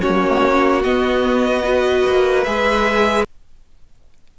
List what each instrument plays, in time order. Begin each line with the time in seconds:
0.00 cello A#3, viola C#4, violin F#4 C#5
0.83 cello B3, viola B3, violin D#5
1.63 viola F#4, violin B4
2.06 cello A#3
2.43 cello G#3, viola G#4, violin E5